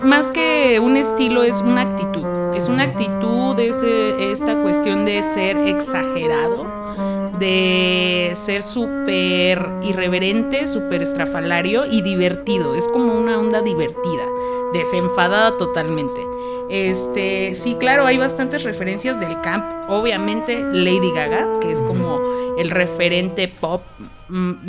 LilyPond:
\new Staff \with { instrumentName = "bassoon" } { \time 4/4 \tempo 4 = 82 c'8 b8 a4 g4 f4 | g4 c'4 d'4 dis'8 d'8 | c'8 ais8 gis8 g8 gis2 | cis'4 fis4 cis'2~ |
cis'4 ais2 b4~ | b2. b,4 | e2 e'4. dis'8 | cis'8 b8 a4 b4 e4 | }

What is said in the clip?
más que un estilo, es una actitud. Es una actitud, es eh, esta cuestión de ser exagerado, de ser súper irreverente, súper estrafalario y divertido. Es como una onda divertida, desenfadada totalmente. Este, sí, claro, hay bastantes referencias del camp. Obviamente, Lady Gaga, que es como el referente pop mm,